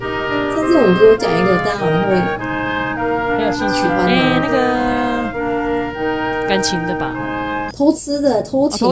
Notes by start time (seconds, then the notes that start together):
0.00 D#4 G4 A#4 D#5
0.28 D4
0.59 C4 C5
1.17 A#3 G#4 D5 F5
1.50 G#3
1.76 D#3 A#4 D#5 G5
2.09 C#5
2.37 G#3 D#4 C5 G#5
2.96 A#3 A#4 F5
3.24 D4
3.39 G#4
3.56 B3 G4 G5
3.88 F5
4.14 C4 D#4 D#5
4.46 A#3
4.74 G#3 C5 F5
5.32 A#3 D4 A#4
5.93 D#3 D#4 G5
7.13 G#3 C5 G#5